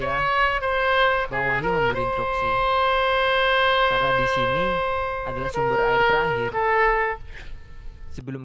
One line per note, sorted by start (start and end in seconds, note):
0.00 0.61 C#5
0.61 1.26 C5
1.32 1.62 G#4
1.62 1.94 A#4
1.94 5.53 C5
5.53 6.51 A#4
6.53 7.18 A4